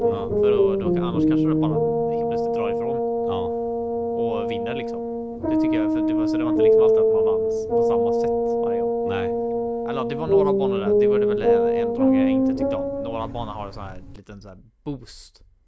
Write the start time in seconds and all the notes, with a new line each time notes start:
0.00 A#3
0.30 G#3
0.55 G3
0.84 F3
1.13 D#3
1.69 A#3
5.43 D#4
6.56 A3
7.69 A#3
10.27 G3
10.83 G#3
11.42 A#3
11.97 C4
12.58 C#4